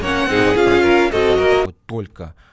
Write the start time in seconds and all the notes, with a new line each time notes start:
0.00 A#3 C#4 C#5 F#5
0.26 C4 D#4 G#4
0.55 C#4 F4 F5
0.83 A#4
1.11 C4 F#4 A4 D#5
1.37 A#3 A#4